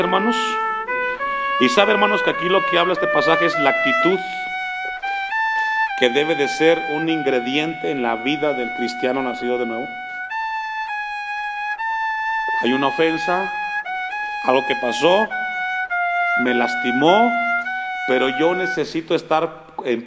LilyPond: \new Staff \with { instrumentName = "trumpet" } { \time 4/4 \tempo 4 = 102 a'4. b'8 cis''4 b'4 | cis''4 d''4 e''4 fis''4~ | fis''8 g''8 a''4 g''2 | fis''1~ |
fis''4. a''4 gis''4. | a''4. gis''2 fis''8 | gis''2 fis''4 f''4 | fis''4 f''4 fis''2 | }